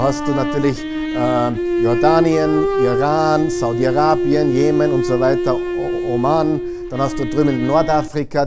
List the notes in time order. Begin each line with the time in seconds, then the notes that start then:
0.00 D4
0.76 D#4
1.55 F4
2.30 G4
3.07 F4
6.92 D#4